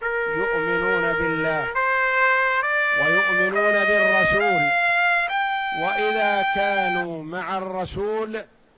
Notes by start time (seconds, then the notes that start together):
0.01 A#4
1.74 C5
2.62 D5
3.55 D#5
4.40 F5
5.28 G5